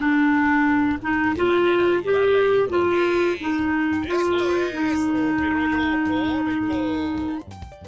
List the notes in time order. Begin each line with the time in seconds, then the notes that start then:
0.00 D4
1.01 D#4
1.36 F4
2.03 G4
2.69 F4
3.40 D#4
4.06 F4
4.72 D#4